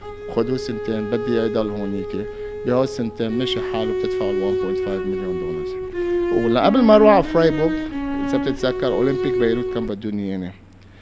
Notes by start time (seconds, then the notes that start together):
0.01 G#4
3.28 F#4
5.92 F4
6.59 C#4
7.24 D#4
7.90 C#4
8.58 F#4